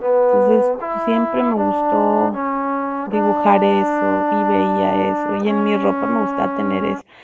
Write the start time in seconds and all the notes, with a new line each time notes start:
0.00 B3
0.80 E4
1.56 D4
2.32 C#4
3.11 D4
5.46 C#4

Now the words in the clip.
Entonces, siempre me gustó dibujar eso y veía eso y en mi ropa me gusta tener eso.